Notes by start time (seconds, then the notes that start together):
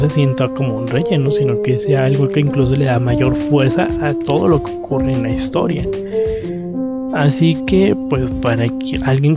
0.00 C4
0.91 A#3
1.24 G#3
1.83 G3
2.45 C4
3.07 D4
3.66 E4
4.27 F4
4.90 C4
5.53 F3
5.83 G3
6.10 A3
6.42 F3
6.72 C4